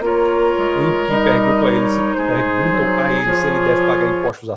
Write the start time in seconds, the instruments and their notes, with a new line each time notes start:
0.00 bassoon A#3, clarinet F4, oboe A#4, flute C#5
0.58 bassoon G#3
1.08 bassoon G3, clarinet D#4, flute D#5
1.62 flute C#5
2.13 bassoon G#3, oboe G#4, flute C5
2.71 bassoon F#3
3.25 bassoon F3, clarinet F4, flute C#5